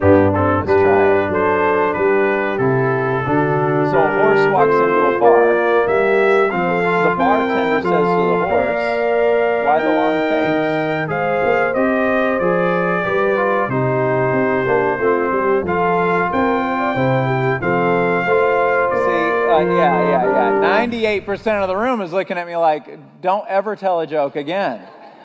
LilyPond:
<<
  \new Staff \with { instrumentName = "trumpet" } { \time 4/4 \tempo 4 = 92 g'8 a'8 b'4 c''4 b'4 | a'2 ais'4 c''4 | d''4 e''4 f''4 g''4 | f''2. g''4~ |
g''4 f''4 dis''4 d''4~ | d''4 c''2. | f''4 g''2 f''4~ | f''4 d''4 c''4 ais'4 | }
  \new Staff \with { instrumentName = "horn" } { \time 4/4 d'4 g'4 a'4 g'4~ | g'4 fis'4 g'4 f'4~ | f'4 g'4 c''16 a'8. ais'4 | a'4 d''2 dis''4~ |
dis''4 c''2. | b'4 g'2 f'8 g'8 | a'4 ais'8 c''16 d''16 c''8 g'8 a'4 | c''4. ais'4 a'8 g'4 | }
  \new Staff \with { instrumentName = "trombone" } { \time 4/4 b8 c'8 d'2. | e'4 d'2 c'4 | ais2 c'8 f'4 e'8 | f'4 ais'2.~ |
ais'4 gis'4 g'4 gis'4 | g'8 f'8 dis'4. d'8 c'4 | f'2 e'4 c'4 | f'2~ f'8 dis'8 d'4 | }
  \new Staff \with { instrumentName = "tuba" } { \time 4/4 g,4 g4 fis4 g4 | c4 d4 g4 a4 | ais4 g4 f4 c'4 | f4 ais2 dis'4 |
dis4 gis8 ais8 c'4 f4 | g4 c4 c'8 ais8 a8 g8 | f4 c'4 c4 f4 | a4 ais4 f4 g4 | }
>>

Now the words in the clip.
Let's try it. So a horse walks into a bar. The bartender says to the horse, Why the long face? See, uh, yeah, yeah, yeah. 98% of the room is looking at me like, don't ever tell a joke again.